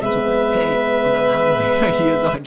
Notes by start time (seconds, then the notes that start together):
0.00 G#3 B3 B4 E5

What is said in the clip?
und so, hey, und dann haben wir hier so ein